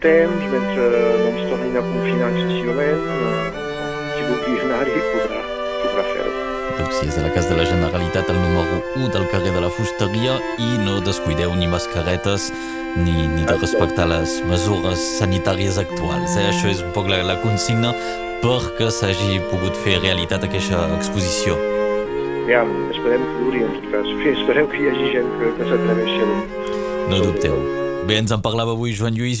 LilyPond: <<
  \new Staff \with { instrumentName = "violin" } { \time 4/4 \tempo 4 = 68 d''2. e''4 | fis''4 e''4 d''4 e''4 | f''4 g''4 a''2~ | a''4 g''2.~ |
g''2 a''4 f''4~ | f''4 d''2 dis''4 | c''4 ais'2 gis'4~ | gis'4 cis''4 c''4 cis''4 | }
  \new Staff \with { instrumentName = "violin" } { \time 4/4 b'4 a'8 b'2 cis''8 | d''4. c''8 d''4. c''8 | b'4 c''2. | d''2 c''2~ |
c''1~ | c''4 ais'2. | gis'2 g'4 dis'4 | f'8 fis'8 gis'8 ais'8 gis'2 | }
  \new Staff \with { instrumentName = "viola" } { \time 4/4 g'4 a'4 g'8 fis'8 g'4 | a'2 g'2 | f'4 g'4 f'2~ | f'2 e'2~ |
e'2 f'2~ | f'2. dis'4~ | dis'4 f'4 dis'8 cis'8 c'4 | gis4 f'4 fis'4 f'4 | }
  \new Staff \with { instrumentName = "cello" } { \time 4/4 g4 fis4 f4 e4 | d4 a4 b4 c'4 | d'4 e'4 f'4. e'8 | d'8 c'8 ais4 c'2~ |
c'2 f4 a4~ | a4 ais4 gis4 g4 | gis4 cis4 dis4 gis4 | cis8 dis8 f8 g8 gis4 cis4 | }
>>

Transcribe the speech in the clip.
temps, mentre no ens tornin a confinar excessivament, eh, o qui vulgui anar-hi podrà, podrà fer-ho. Donc, si és de la Casa de la Generalitat, el número 1 del carrer de la Fusteria i no descuideu ni mascaretes ni, ni de respectar les mesures sanitàries actuals. Eh? Això és un poc la, la consigna perquè s'hagi pogut fer realitat aquesta exposició. Aviam, esperem que duri en tot cas. Esperem que hi hagi gent que, que s'atreveixi a venir. No dubteu. Bé, ens en parlava avui Joan Lluís